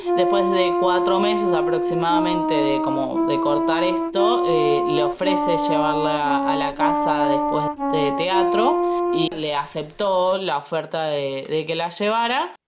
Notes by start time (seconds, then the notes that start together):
0.00 F4
2.05 D#4
3.07 E4
4.10 F4
5.19 D4
6.20 C#4
6.74 D4
7.74 C#4
8.27 F4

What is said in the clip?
Después de cuatro meses aproximadamente de como de cortar esto, eh, le ofrece llevarla a la casa después de teatro y le aceptó la oferta de, de que la llevara.